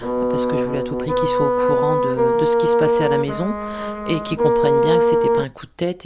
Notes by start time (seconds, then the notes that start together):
0.01 B2
1.07 B3
2.16 A#3
3.27 G#3
4.36 A#3